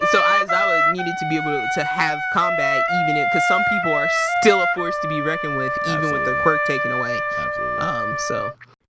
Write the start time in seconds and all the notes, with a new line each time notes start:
0.00 D5
0.48 E5
0.97 F#5
2.40 E5
2.88 F5
3.83 E5
4.28 F5
4.77 D5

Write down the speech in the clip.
So Aizawa needed to be able to, to have combat, even because some people are still a force to be reckoned with, even with their quirk taken away. Absolutely. Um, so